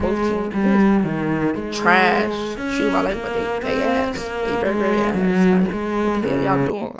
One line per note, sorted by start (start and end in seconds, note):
0.00 0.50 G#3
0.53 1.04 G3
1.04 1.54 D#3
1.54 2.57 G#3
2.57 3.09 C#4
3.12 3.62 A#3
3.62 4.13 C4
4.17 4.66 A#3
4.66 5.13 G#3
5.13 5.65 F#3
5.72 6.23 G#3
6.24 6.70 C#3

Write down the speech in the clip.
Both team is trash. Shoot my language, but they they ass. They very very ass. Like what the hell y'all doing?